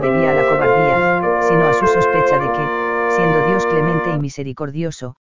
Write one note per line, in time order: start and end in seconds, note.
0.00 0.31 C4
0.00 0.59 G4
0.00 1.20 C5
0.00 0.61 E5
0.31 0.61 A#3
0.59 0.91 A3
0.59 4.19 F4
0.59 1.21 F5
0.92 1.22 F3
1.22 1.80 A#3
1.22 1.83 A#4
1.22 1.82 D5
1.80 2.40 A3
1.80 2.39 C5
1.80 2.41 C5
2.39 4.21 A#3
2.39 4.21 A#4
2.39 4.19 D5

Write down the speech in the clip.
debía a la cobardía, sino a su sospecha de que, siendo Dios clemente y misericordioso,